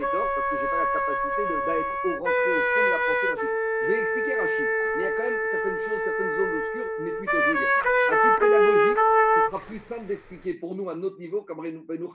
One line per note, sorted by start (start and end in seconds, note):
0.00 2.24 C#5
2.24 3.36 B4
3.36 7.26 A4
7.26 7.53 D5
7.53 7.81 C#5
7.84 8.11 B4
8.11 8.39 A4
8.40 8.96 G#4
8.96 9.52 A4